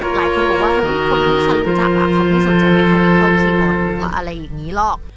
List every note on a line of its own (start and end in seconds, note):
0.00 0.82 A#3
0.00 0.81 F4
0.00 2.45 A#4
0.00 0.81 C#5
0.82 1.63 D#3
0.82 1.64 F#4
0.82 1.65 D#5
1.64 4.09 F3
1.64 4.07 F4
1.64 4.09 C5
2.48 4.10 A4